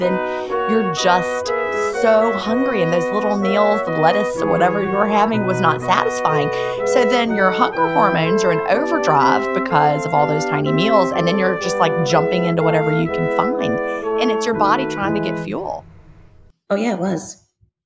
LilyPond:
<<
  \new Staff \with { instrumentName = "trumpet" } { \time 4/4 \tempo 4 = 124 b'4 cis''4 dis''4 e''4 | fis''8 e''8 dis''2 e''4 | dis''4 cis''2 b'4 | dis''2 e''4 fis''4 |
g''4 c''4 d''4 e''4 | f''2 e''4 d''4~ | d''4 e''4 f''4 e''4 | d''4 cis''4 b'2 | }
  \new Staff \with { instrumentName = "horn" } { \time 4/4 fis'2 b'2 | cis''4 b'2 cis''4 | b'2 ais'4 fis'4 | b'2. a'4 |
b'4 a'4 g'2 | a'4 g'2 a'4 | g'8 f'8 e'2.~ | e'2 fis'4 e'4 | }
  \new Staff \with { instrumentName = "trombone" } { \time 4/4 dis'4 fis'2 gis'4 | fis'1~ | fis'4 gis'4 fis'8 e'8 dis'4 | fis'2 b4 dis'4 |
e'2 d'4 c'4~ | c'4 d'4 c'2 | b2 a4 b4~ | b4 a2 gis4 | }
  \new Staff \with { instrumentName = "tuba" } { \time 4/4 b4 ais4 b4 ais8 gis8 | ais4 b2 ais4 | b4 e4 fis4 b,4 | b4 a4 gis4 fis4 |
e4 a4 b4 c'4 | a4 b4 c'4 fis4 | g4 gis4 a4 gis4~ | gis4 a4 dis4 e4 | }
>>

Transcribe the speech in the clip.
then you're just so hungry. And those little meals, the lettuce or whatever you were having was not satisfying. So then your hunger hormones are in overdrive because of all those tiny meals. And then you're just like jumping into whatever you can find. And it's your body trying to get fuel. Oh, yeah, it was.